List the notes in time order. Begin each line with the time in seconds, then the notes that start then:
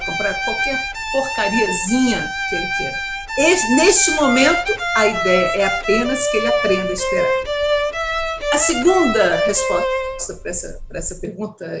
0.00 G5
0.94 A5
1.87 G5
3.28 A5
3.95 G5
4.22 F5
4.65 G5
4.78 F5
5.12 E5
5.59 F5
5.83 E5
6.04 D5
6.98 C5
7.45 D5
7.92 E5
8.41 D5
8.60 E5
8.72 F5
8.86 E5
9.31 D5
9.55 C5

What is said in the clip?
comprar qualquer porcariazinha que ele queira. neste momento, a ideia é apenas que ele aprenda a esperar. A segunda resposta para essa, para essa pergunta